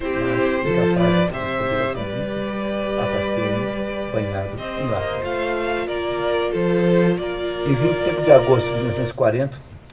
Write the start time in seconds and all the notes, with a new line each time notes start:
0.00 C4 E4 G4 C5
0.63 F3 F4 A4
0.96 B4 D5
1.29 C3 G4 C5 E5
1.95 G3 B4 D5
4.57 C4 C5 D#5
4.89 A#3
5.21 A3 F4 F5
5.87 A#3 A#4 D5
6.51 F3 A4 C5
7.17 A#3 A#4 D5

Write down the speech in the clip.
mas, incapaz de corresponder ao convite, afastei-me, banhado em lágrimas. Em 25 de agosto de 1940,